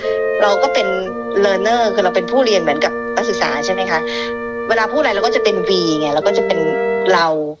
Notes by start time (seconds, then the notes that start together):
0.00 A3 F4 C5 D#5
0.49 F5
1.05 A#3 A#4 D5
5.17 A3
6.19 G3 A#3 E5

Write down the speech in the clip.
เราก็เป็น learner คือเราเป็นผู้เรียนเหมือนกับนักศึกษาใช่ไหมคะ เวลาพูดอะไรเราก็จะเป็น V ไงเราก็จะเป็นเรา